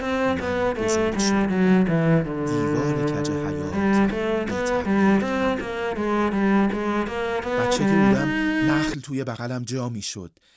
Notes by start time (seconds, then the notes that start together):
0.00 C4
0.39 B3
0.75 A3
1.15 G3
1.49 F#3
1.88 E3
2.25 D3
3.72 G3
4.10 A3
4.49 B3
4.85 G3
5.21 C4
5.60 A#3
5.96 G#3
6.32 G3
6.72 G#3
7.07 A#3
7.43 B3
7.79 G3
8.16 D#4